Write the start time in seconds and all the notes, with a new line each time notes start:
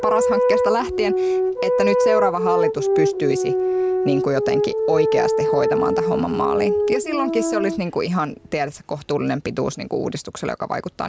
0.00 B4
0.79 F#4
1.55 B4
2.35 A4
2.74 G4
3.12 F#4
4.31 G#4
4.69 A4
6.27 G#4
7.03 E4